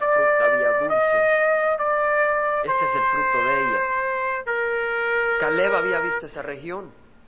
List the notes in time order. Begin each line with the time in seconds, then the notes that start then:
0.00 D5
0.89 D#5
1.78 D5
2.67 C5
4.46 A#4